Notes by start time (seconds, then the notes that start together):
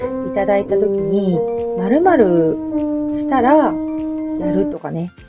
0.00 C4
0.68 G3
1.31 A#3
2.03 D#4
2.71 D4
3.38 D#4
4.40 D4